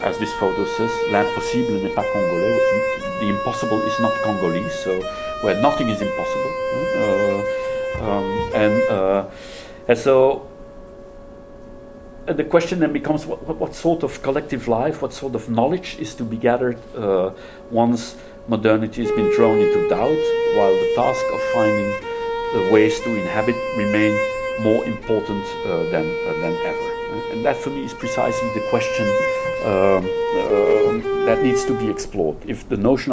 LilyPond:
\new Staff \with { instrumentName = "violin" } { \time 4/4 \tempo 4 = 60 ais'2 c''4 cis''4~ | cis''4 dis''4 c''2 | ais'8 c''8 cis''2.~ | cis''1~ |
cis''2. gis'4 | ais'4 c''4 ais'4 c''4~ | c''4 ais'2. | c''2 ais'8 gis'8 g'4 | }